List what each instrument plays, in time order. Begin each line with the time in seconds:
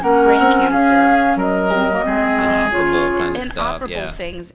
0.00 bassoon A#3, clarinet C#4, oboe A#4, flute F#5
0.38 bassoon C4
0.70 bassoon C#4, oboe G#4, flute F5
1.36 bassoon F#3, oboe A#4, flute D#5
1.72 clarinet C4
1.90 clarinet A#3
2.03 bassoon G#3, clarinet C4, oboe G#4
2.70 bassoon C#3, clarinet F4, flute C#5